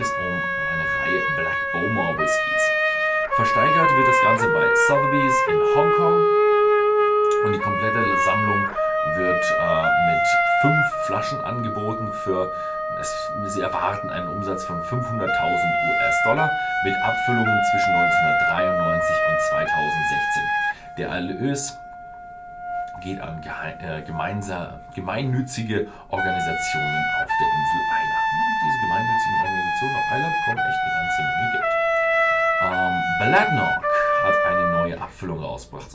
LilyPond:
\new Staff \with { instrumentName = "trumpet" } { \time 4/4 \tempo 4 = 55 cis''2 dis''4 cis''8 c''8 | ais'8 c''8 gis'2 cis''4 | dis''4 f''4 dis''2~ | dis''2 f''4 fis''4 |
f''4 dis''4 gis''4 f''4~ | f''1 | fis''4 a''2 gis''4 | fis''4 e''4 fis''4 d''4 | }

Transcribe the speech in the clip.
es um eine Reihe Black Bowmore Whiskys. Versteigert wird das Ganze bei Sotheby's in Hongkong. Und die komplette Sammlung wird äh, mit fünf Flaschen angeboten für, es, sie erwarten einen Umsatz von 500.000 US-Dollar mit Abfüllungen zwischen 1993 und 2016. Der Erlös geht an äh, gemeinnützige Organisationen auf der Insel Isla. Hm, diese gemeinnützigen Organisationen auf Isla bekommen echt eine ganze Menge Geld. Ähm, Bladnock hat eine neue Abfüllung rausgebracht